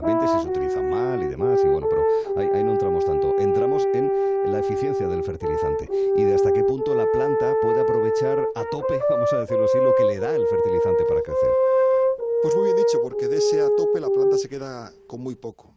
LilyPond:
\new Staff \with { instrumentName = "horn" } { \time 4/4 \tempo 4 = 133 e'4 fis'2 g'4 | a'4 g'2.~ | g'1 | a'4 g'2 a'4~ |
a'2. ais'8 c''8 | d''4 c''4. ais'4.~ | ais'4 c''2 ais'4~ | ais'4 gis'2 g'4 | }